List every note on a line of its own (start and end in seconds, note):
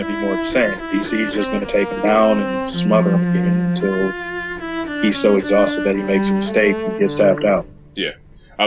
0.00 0.54 E4
0.55 0.80 F4
0.80 1.07 E4
1.07 1.34 D4
1.36 1.62 C4
1.62 2.16 A#3
2.18 2.72 C4
2.72 3.80 F3
3.80 4.60 F4
4.60 4.86 E4
4.86 5.12 D4
5.12 5.39 C#4
5.42 5.94 D4
5.94 6.47 G3
6.47 7.01 A3
7.01 7.55 D3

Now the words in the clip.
to be more the same. DC is just going to take him down and smother him again until he's so exhausted that he makes a mistake and gets tapped out. Yeah. I